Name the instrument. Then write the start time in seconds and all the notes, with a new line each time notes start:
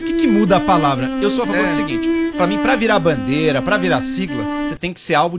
viola
0.00 E4
0.46 D4
0.93 C4
1.43 D4
1.89 E4
2.32 D4
2.83 C4
4.27 D4